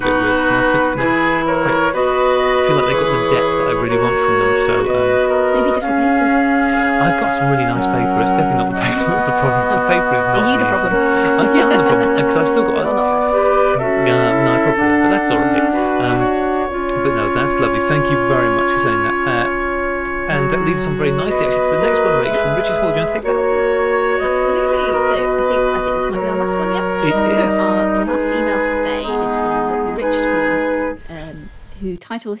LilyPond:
<<
  \new Staff \with { instrumentName = "flute" } { \time 4/4 \tempo 4 = 62 b'4. cis''8 dis''4 cis''4~ | cis''4 dis''4 f''2 | fis''4 dis''2~ dis''16 cis''8.~ | cis''4~ cis''16 d''4 e''4 fis''8.~ |
fis''4~ fis''16 gis''2~ gis''8.~ | gis''2 dis''4 e''4 | cis''4 dis''2 cis''4 | dis''4 b'4 gis'4 b'4 | }
  \new Staff \with { instrumentName = "oboe" } { \time 4/4 fis'4 gis'8 ais'8 b'2 | cis''4 b'8 ais'8 gis'2 | ais'4 fis'2.~ | fis'4.~ fis'16 b'8 a'4.~ a'16~ |
a'16 b'8 cis''2.~ cis''16~ | cis''2 b'2 | cis''4. b'16 ais'16 b'4 ais'4~ | ais'4 gis'4 dis'4 gis'4 | }
  \new Staff \with { instrumentName = "clarinet" } { \time 4/4 dis'4 e'4 fis'4 gis'4 | fis'2 cis'2~ | cis'4~ cis'16 b2 cis'8.~ | cis'4~ cis'16 b8 g'8 fis'8 e'8 d'8 cis'16~ |
cis'16 fis'4 f'2~ f'8.~ | f'4 fis'2 gis'4 | fis'1 | dis'2 b4 dis'4 | }
  \new Staff \with { instrumentName = "bassoon" } { \time 4/4 b4 e4 b4 e4 | ais4 b4 cis'4 cis4 | fis4~ fis16 b2 ais8.~ | ais4~ ais16 b4 cis'4 d'8.~ |
d'4~ d'16 cis'2~ cis'8.~ | cis'4 fis4 b8 ais8 gis4 | ais4 b4 b,4 fis4 | g4 gis2. | }
>>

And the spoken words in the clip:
a bit with. My prints never quite feel like they got the depth that I really want from them. So um, Maybe different papers. I've got some really nice paper. It's definitely not the paper that's the problem. The paper is not. Are you the issue. problem? Uh, yeah, I'm the problem because I've still got. You're a- not no problem. Yeah, no, I probably am, but that's all right. Um, but no, that's lovely. Thank you very much for saying that. Uh, and that leads us on very nicely, actually, to the next one, Rach, from Richard Hall. Do you want to take that one? Absolutely. So I think I think this might be our last one. Yep. It is. So our last email for today is from the lovely Richard Hall, um, who titled